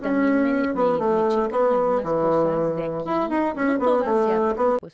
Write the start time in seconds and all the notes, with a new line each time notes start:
0.00 C#4
0.75 B3
0.98 A3
1.50 B3
2.03 E3
3.04 E4
3.29 D#4
3.55 C#4
3.78 B3
4.04 A3
4.56 B3